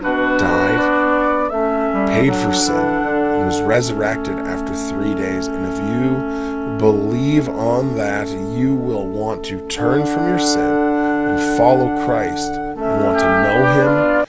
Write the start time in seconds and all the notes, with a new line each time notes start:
0.00 B2 D4 F#4 B4
0.75 B3 D5
1.48 A3 C#4 A4 E5
1.93 G3
2.25 F#3 D4 F#5
2.65 E3
3.01 D3
3.75 A3 C#4 E5
9.75 D3 D4 F#5
12.75 A3 C#4 E5
13.13 G4
13.50 B3 D4 D5
13.85 F4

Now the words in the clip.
died, paid for sin, and was resurrected after three days. And if you believe on that, you will want to turn from your sin and follow Christ and want to know Him